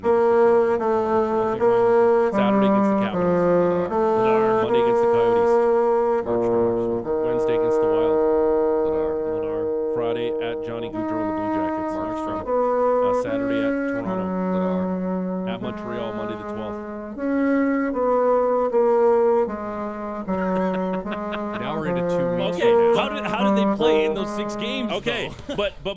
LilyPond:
\new Staff \with { instrumentName = "bassoon" } { \time 4/4 \tempo 4 = 77 ais4 a4 ais4 g4 | f4 a4 ais2 | ais,4 dis2.~ | dis2 dis'2 |
b4 cis'4 fis2 | gis2 cis'4 b4 | ais4 gis4 fis4 gis4 | f4 ais8 gis8 g8 dis8 gis4 | }